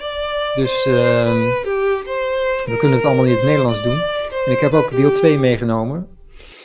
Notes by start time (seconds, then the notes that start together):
0.00 D5
0.63 C5
1.24 B4
1.64 G4
2.06 C5
2.66 A#4
3.26 C5
3.68 D5
4.31 C5
4.71 B4
4.91 G4